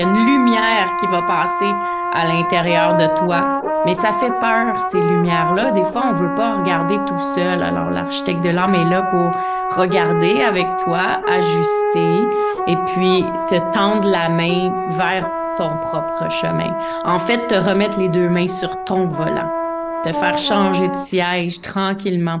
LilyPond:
\new Staff \with { instrumentName = "trombone" } { \time 4/4 \tempo 4 = 91 f'1 | dis'4 cis'8 dis'8 f'8 fis'4 gis'8 | f'8 dis'8 cis'2.~ | cis'4 fis'2 gis'4 |
fis'4 gis'2 fis'4 | e'2 fis'4 e'4~ | e'1 | fis'4 e'4. d'8 cis'4 | }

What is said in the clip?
a une lumière qui va passer à l'intérieur de toi mais ça fait peur, ces lumières-là. Des fois, on veut pas regarder tout seul. Alors, l'architecte de l'âme est là pour regarder avec toi, ajuster et puis te tendre la main vers ton propre chemin. En fait, te remettre les deux mains sur ton volant te faire changer de siège tranquillement,